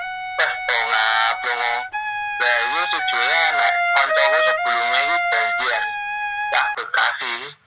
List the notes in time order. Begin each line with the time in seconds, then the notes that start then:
0.00 F#5
1.92 G#5
2.98 F#5
3.51 F5
4.07 D#5
4.57 F5
5.71 G#5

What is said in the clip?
wes ngap lungo lah iki sejule nek kancaku sebelumnya iki janjian cah Bekasi